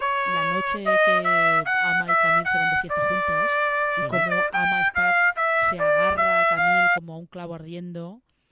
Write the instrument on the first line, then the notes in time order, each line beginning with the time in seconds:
trumpet
0.00 C#5
0.85 D#5
1.23 E5
1.65 F#5
2.07 E5
2.44 F#5
2.89 D5
4.11 E5
4.29 D5
4.52 G5
4.94 F5
5.35 E5
5.78 D5
6.16 E5
6.57 F5